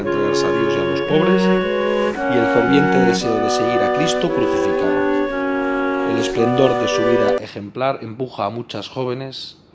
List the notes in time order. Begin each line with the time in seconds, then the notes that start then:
0.00 C#3 F4 G#4 C#5
1.06 F#3 F#4 A#4
1.61 G#3 B4
2.14 A#3 C#4 C#5 F#5
2.66 F#3 A#4
3.19 B3 F#4 D5
4.23 E4 G4 C#5
4.77 D4
5.28 A#3 C#4 F#4
6.33 B3 D5
6.89 G4 B4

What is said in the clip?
entregarse a Dios y a los pobres, y el ferviente deseo de seguir a Cristo crucificado. El esplendor de su vida ejemplar empuja a muchas jóvenes